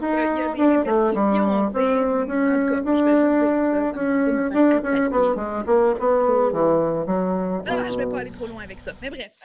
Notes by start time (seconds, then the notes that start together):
0.00 D#4
0.57 D4
0.85 A3
1.14 G3
1.73 C4
2.27 C#4
2.84 D4
3.94 C#4
4.53 D4
4.82 C#4
5.10 B3
5.35 G#3
5.66 A#3
5.99 B3
6.52 E3
7.06 F#3
7.66 B2